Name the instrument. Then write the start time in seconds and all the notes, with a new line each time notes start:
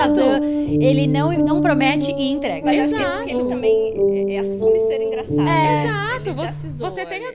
tuba
0.00 D4
0.67 D3
1.34 D4
1.99 C#4
2.62 D4
2.97 C#4
3.30 B3
3.61 A3
3.96 G3
4.59 A3
5.29 D3